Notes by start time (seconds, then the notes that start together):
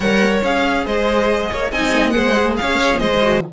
0.00 G3 A#4 C#5 F#5
0.43 C#4 G#4 F5
0.86 G#3 C5 D#5
1.51 A#3 C#5
1.71 C4 D#4 D#5 G#5
2.10 G#3 G#4 C5 F#5
2.57 C#4 C#5 F5
2.98 G#3 C5 D#5
3.22 F#4